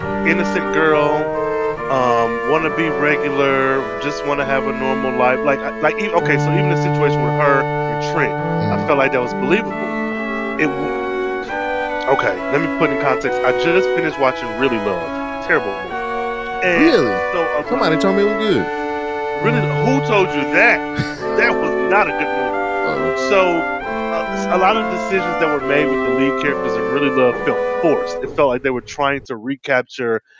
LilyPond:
<<
  \new Staff \with { instrumentName = "trumpet" } { \time 4/4 \tempo 4 = 68 ais'4. c''8 d''2~ | d''4 cis''2 fis''4~ | fis''2. e''4 | fis''4 g''8 fis''8 e''4 fis''4 |
gis''2 fis''4 d''4 | e''4 fis''2. | d''4 g''8 f''8 e''8 f''8 g''4 | f''4 e''4 d''2 | }
  \new Staff \with { instrumentName = "viola" } { \time 4/4 g'4. a'8 ais'4 a'4 | b'4 a'2.~ | a'2.~ a'8 g'8 | fis'4 b'4. a'8 fis'4 |
b'4 cis''2 b'4 | a'1 | fis'4 g'2 c''8 b'8 | c''8 d''8 g'4 a'4 b'4 | }
  \new Staff \with { instrumentName = "trombone" } { \time 4/4 d'4 dis'4 f'4 e'4~ | e'2. d'4~ | d'2.~ d'8 cis'8~ | cis'4 d'4 e'4 b4 |
e'2 fis'2 | e'4 d'2. | a4 d'4 c'8 d'8 e'4~ | e'8 d'8 c'2 b4 | }
  \new Staff \with { instrumentName = "double bass" } { \time 4/4 g4 dis4 ais4 fis4 | gis4 a2 d4~ | d4. e8 fis8 g8 a4 | ais4 b4 cis'4 dis'4 |
e'8 dis'8 cis'8 b8 ais4 b4 | cis'4 d'4 d4 d'4 | c'4 b4 c'4 a8 g8 | a8 b8 c'4 fis4 gis4 | }
>>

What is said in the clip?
innocent girl um want to be regular just want to have a normal life like like okay so even the situation with her and trent i Mhm. felt like that was believable it w- okay let me put in context i just finished watching really love terrible movie And Really? so Somebody told me it was good. really who told you that that was not a good movie Oh. so uh, a lot of decisions that were made with the lead characters in Really Love felt forced. It felt like they were trying to recapture